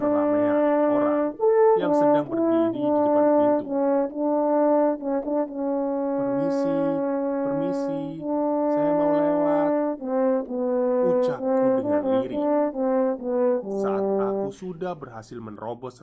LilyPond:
\new Staff \with { instrumentName = "horn" } { \time 4/4 \tempo 4 = 132 d'2. a'4 | d'4 e'4 d'2 | cis'4 d'2 cis'8 d'8 | cis'1~ |
cis'2 d'2~ | d'2 c'4 b4~ | b4 c'4 d'8 c'8 d'4 | c'4 b4 g2 | }